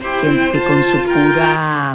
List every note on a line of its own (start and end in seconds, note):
0.00 0.27 E4
0.00 0.26 G4
0.00 1.04 C5
0.00 0.53 G5
0.26 0.53 C4
0.26 0.52 E4
0.53 1.56 F4
0.53 1.05 A5
1.05 1.56 A#4
1.05 1.56 G5